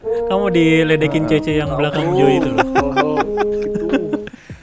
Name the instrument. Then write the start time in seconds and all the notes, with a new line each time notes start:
tuba
0.03 A#3
1.07 D#4
1.61 C#4
2.13 C4
3.21 G#3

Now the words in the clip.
kamu diledekin Ah, Cece yang Tahu. belakang Joy itu loh Hal-hal gitu.